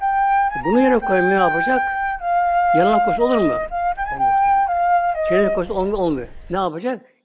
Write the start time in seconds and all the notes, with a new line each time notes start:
0.00 G5
0.49 G#5
0.62 A#5
0.73 G#5
1.01 G5
2.20 F5
3.18 D#5
3.70 F5
3.96 G5
4.05 G#5
4.18 G5
4.67 F5
5.14 D#5